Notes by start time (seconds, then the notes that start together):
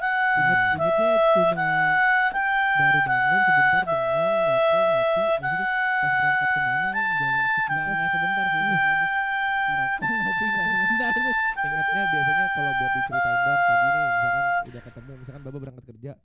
0.00 F#5
0.77 E5
1.55 F#5
2.32 G5
3.07 F#5
3.85 E5
5.42 F#5
6.93 A5
7.68 G5
10.00 A5
11.55 G5
13.10 F5